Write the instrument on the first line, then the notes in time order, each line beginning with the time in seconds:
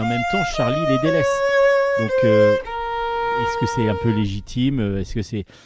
violin
0.00 F5
0.54 D#5
1.04 C#5
2.08 C5
2.65 A#4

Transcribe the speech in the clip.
en même temps Charlie les délaisse. Donc euh, est-ce que c'est un peu légitime Est-ce que c'est